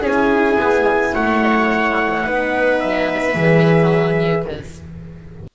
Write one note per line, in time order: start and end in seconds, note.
0.00 0.57 C#4
0.00 2.24 E4
0.00 1.11 G#4
0.00 1.15 G#5
0.58 1.13 B3
1.13 2.25 A3
1.13 2.24 C#5
1.13 2.79 F#5
2.24 3.34 B3
2.24 3.35 D#4
2.24 4.47 B4
2.79 4.46 E5
3.34 4.45 E3
3.34 4.46 G#4